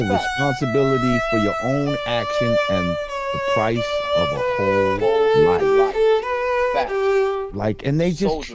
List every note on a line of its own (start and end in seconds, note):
0.00 0.61 F#5
0.61 1.86 E5
1.86 3.08 D5
3.08 3.71 C#5
3.75 4.36 D5
4.36 4.98 B4
4.99 5.59 A4
5.59 5.90 G4
5.93 6.22 A4
6.22 6.85 B4
6.88 7.50 G4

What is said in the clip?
of facts. responsibility for your own action and the price of a whole, Whole life. life. Facts. Like, and they just Soldier.